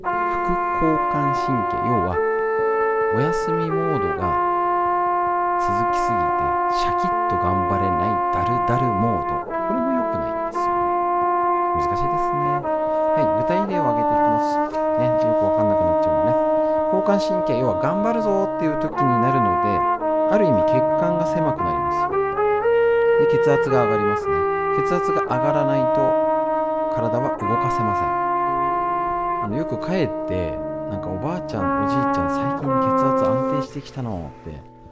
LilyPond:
\new Staff \with { instrumentName = "trombone" } { \time 4/4 \tempo 4 = 57 f'2 a'4. g'8 | f'1~ | f'4 e'4 f'2 | dis'4 d'4 dis'2~ |
dis'2 f'4 dis'4~ | dis'8 f'8 g'16 gis'16 ais'4 gis'8 g'4 | dis'2 f'2 | dis'2 cis'4 c'4 | }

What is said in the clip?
副交感神経。要はお休みモードが続きすぎてシャキッと頑張れないダルダルモード。これも良くないんですよね。難しいですね。はい具体例を挙げていきます。ねよくわかんなくなっちゃうんでね。交感神経要は頑張るぞっていう時になるのである意味血管が狭くなります。で血圧が上がりますね。血圧が上がらないと体は動かせません。あのよく帰ってなんかおばあちゃんおじいちゃん最近血圧安定してきたのって